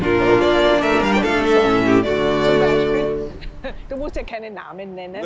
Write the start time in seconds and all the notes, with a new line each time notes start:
0.00 A#2 D4 F4 A#4
0.41 A#3 D5
0.80 A3 A#4 E5
1.02 G3 F5
1.12 G5
1.22 A3 A4 F5
1.44 E5
1.62 A2 C#4
1.86 G4
2.02 D3 A3 F#4 D5